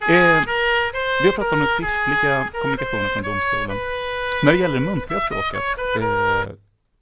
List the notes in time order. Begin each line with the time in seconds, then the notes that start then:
0.01 G#4
0.46 A#4
0.93 C5
1.40 A#4
1.81 G#4
2.53 A#4
2.77 C5
3.22 C#5
3.68 B4
5.09 E5
5.30 D#5
5.53 C#5
5.77 B4
6.00 A#4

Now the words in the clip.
Eh, vi har pratat om den skriftliga kommunikationen från domstolen. När det gäller det muntliga språket, eh,